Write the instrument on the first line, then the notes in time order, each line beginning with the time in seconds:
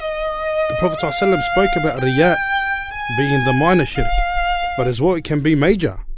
violin
0.00 D#5
0.97 F5
1.97 G5
2.91 G#5
3.94 F5